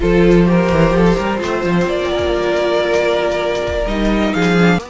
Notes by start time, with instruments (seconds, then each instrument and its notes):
0.00 cello F3, viola F4, violin A4 C5
0.46 viola G4, violin A#4
0.71 cello E3
0.90 cello F3
0.96 violin A4
1.16 cello G3, violin A#4
1.37 cello A3, viola F4, violin C5
1.63 cello F3
1.85 cello A#3, violin D5
2.10 violin A#4
3.86 cello G3, viola D#4, violin D#5
4.33 cello F3, violin G#4 F5
4.58 viola D4